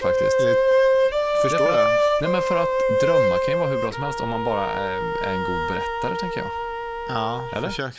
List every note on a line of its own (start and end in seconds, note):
0.00 1.11 C5
1.11 2.22 D5
2.23 3.90 C5
3.91 7.78 A#4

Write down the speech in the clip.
faktiskt. Lite, förstår jag. att, nej, men för att drömma kan ju vara hur bra som helst om man bara är, är en god berättare, tänker jag. Ja, Eller? försök